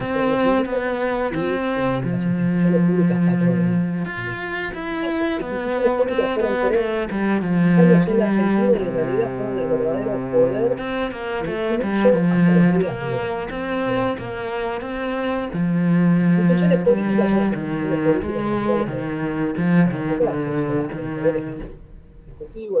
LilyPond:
\new Staff \with { instrumentName = "cello" } { \time 4/4 \tempo 4 = 89 c'4 b4 c'4 f4~ | f2 f'4 e'4 | b4 c'8 b8 a8 g8 f4 | g4 c2. |
c'8 ais8 a8 g8 f4 ais4 | c'4 ais4 c'4 f4~ | f4 g4 dis4 gis4 | dis4 f8 dis8 d4 dis4 | }